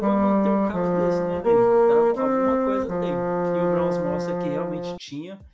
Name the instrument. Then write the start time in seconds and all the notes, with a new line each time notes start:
bassoon
0.00 G3
0.72 F3
1.43 A#3
2.14 C4
2.87 F3